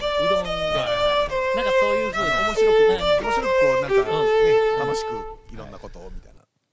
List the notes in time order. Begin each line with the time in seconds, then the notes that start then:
0.00 D5
0.45 D#5
0.86 D5
1.29 C5
2.13 E5
2.55 A4
2.99 D5
3.22 A#4
3.42 C5
3.88 G4
4.05 A4